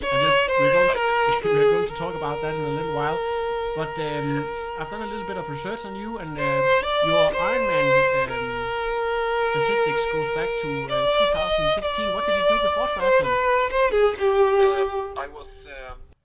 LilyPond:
\new Staff \with { instrumentName = "violin" } { \time 4/4 \tempo 4 = 127 cis''4 c''4 ais'4 gis'4 | ais'1~ | ais'1~ | ais'4. c''4 d''4 c''8~ |
c''4. ais'2~ ais'8~ | ais'2. d''4 | dis''4 d''2~ d''8 c''8 | b'4 c''8 gis'8 g'2 | }